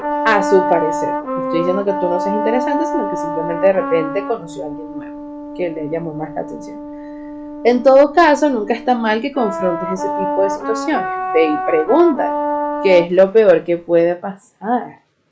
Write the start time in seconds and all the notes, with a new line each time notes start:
0.00 D4
1.23 C4
1.85 D4
3.76 C#4
4.36 D4
9.34 E4
9.97 D4
10.61 C#4
10.94 F#4
11.87 E4
12.15 D4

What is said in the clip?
a su parecer. No estoy diciendo que tú no seas interesante, sino que simplemente de repente conoció a alguien nuevo que le llamó más la atención. En todo caso, nunca está mal que confrontes ese tipo de situaciones. Ve y pregúntale qué es lo peor que puede pasar.